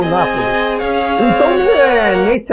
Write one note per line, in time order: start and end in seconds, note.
0.00 0.82 C4
0.00 1.58 G#4
0.00 0.78 D#5
0.00 0.79 G#5
0.78 1.19 C#4
0.78 2.35 C#5
0.78 1.56 F5
1.19 1.58 C4
1.56 2.35 A#4
1.56 2.35 F#5
1.62 2.35 A#3